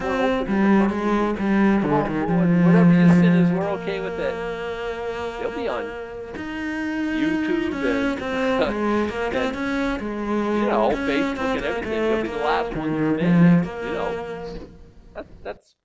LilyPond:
\new Staff \with { instrumentName = "cello" } { \time 4/4 \tempo 4 = 132 c'4 g4 gis4 g4 | d8 dis8 f2. | ais1~ | ais2 dis'2~ |
dis'4 cis'4 c'4 gis4 | ais8 c'8 cis'4 gis2 | cis'4 c'8 ais8 a4 ais4 | dis4 f4 ais2 | }